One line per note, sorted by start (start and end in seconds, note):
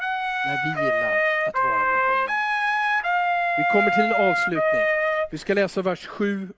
0.00 0.75 F#5
0.76 1.51 D#5
1.54 2.27 C5
2.27 3.02 G#5
3.03 4.53 F5
4.54 5.29 D#5